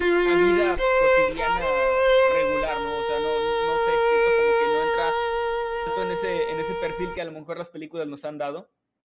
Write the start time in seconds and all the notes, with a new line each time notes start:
0.00 F4
0.77 C5
1.37 A#4
1.60 C5
2.65 A#4